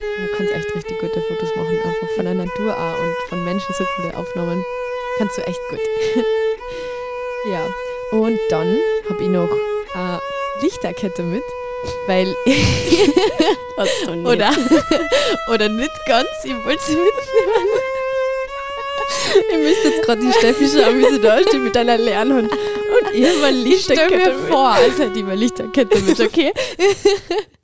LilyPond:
\new Staff \with { instrumentName = "violin" } { \time 4/4 \tempo 4 = 73 gis'4 a'2 b'4 | cis''4 b'2 a'4 | b'2 a'4 gis'4 | cis''4 b'2.~ |
b'4. e''4. dis''4 | cis''4 c''16 ais'16 c''4 cis''4 a'8~ | a'8 gis'4. g'8 gis'4.~ | gis'4 fis'2. | }